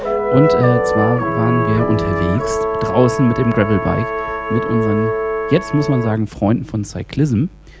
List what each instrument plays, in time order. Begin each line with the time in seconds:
0.00 tuba G#3, trombone B3, horn B4, trumpet E5
0.59 tuba F#3, horn A4, trumpet D5
1.16 tuba E3, trombone E4, horn G#4, trumpet C#5
1.78 trumpet D5
2.38 tuba A3, horn A4, trumpet C#5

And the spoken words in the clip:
Und äh, zwar waren wir unterwegs, draußen mit dem Gravelbike, mit unseren, jetzt muss man sagen, Freunden von Cyclism.